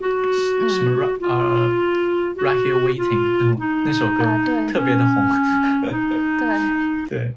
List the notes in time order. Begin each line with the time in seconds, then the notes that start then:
0.00 F#4
1.19 F4
2.35 F#4
2.95 F4
3.57 D#4
4.74 C#4
5.89 D#4